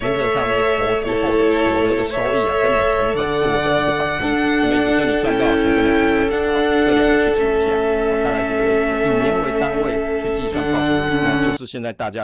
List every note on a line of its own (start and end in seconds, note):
0.00 3.14 A3
0.00 1.05 A4
0.00 1.04 C#5
0.00 1.02 E5
1.02 2.10 E4
1.02 2.09 A4
1.02 2.08 C#5
2.09 4.21 A4
2.09 3.15 C#5
2.09 3.16 E5
3.14 4.19 D3
3.14 4.20 D5
3.14 5.24 F#5
4.21 5.23 D4
4.21 5.27 D4
4.21 11.57 A4
5.23 6.32 C#4
5.23 6.29 E4
5.23 6.29 G5
6.30 7.35 D4
6.30 7.36 D4
6.30 7.35 F#5
7.36 10.52 A3
7.36 10.51 C#4
7.36 10.53 E5
10.51 11.57 D3
10.51 11.04 D4
10.51 11.57 F#5
11.09 11.57 C#4